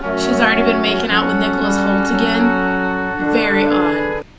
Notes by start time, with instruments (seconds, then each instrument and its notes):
0.00 bassoon F#2, clarinet A3, oboe C#4, flute F#4
1.03 bassoon F#3, clarinet C#4, oboe F#4, flute A4
1.61 bassoon G3
2.10 bassoon F#3
3.13 clarinet D4
3.20 bassoon D3
3.68 oboe G#4, flute B4